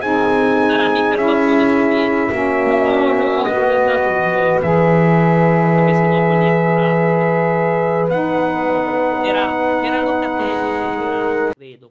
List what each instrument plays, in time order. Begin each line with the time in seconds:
0.00 double bass C4, saxophone D#4, horn G#4, trumpet G#5
1.14 double bass C#4, saxophone E4, trumpet E5
2.31 double bass A#3, saxophone C#4, horn F#4
3.44 double bass B3, saxophone F#4, horn B4, trumpet D#5
4.62 double bass E3, saxophone G#4, trumpet E5
8.08 double bass B3, saxophone D#4, trumpet F#5
10.39 double bass G#3
10.97 horn A#4